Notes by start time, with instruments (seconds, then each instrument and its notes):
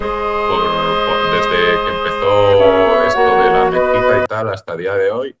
0.00 bassoon G#3, clarinet G#4, oboe C5, flute D#5
2.57 bassoon C#4, oboe C#5, flute E5
2.83 bassoon B3
3.13 bassoon A#3, clarinet F#4, flute F#5
3.71 bassoon B3, oboe B4, flute D#5